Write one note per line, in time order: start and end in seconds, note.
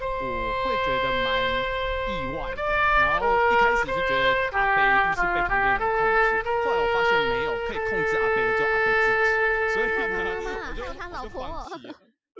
0.00 2.56 C5
2.56 3.21 D5
3.21 3.85 A#4
3.87 4.51 C5
4.52 5.16 G4
5.16 5.48 F4
5.48 5.79 G4
5.79 6.43 A4
6.44 7.73 A#4
7.74 10.65 A4